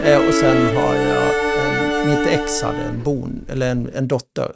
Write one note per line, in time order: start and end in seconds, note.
0.00 0.73 C#4
0.00 0.71 E4
0.00 2.93 A4
0.00 0.74 E5
0.71 2.91 D4
0.71 2.95 D4
0.71 2.93 F#5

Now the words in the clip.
Eh, och sen har jag en, mitt ex hade en, bon, eller en, en dotter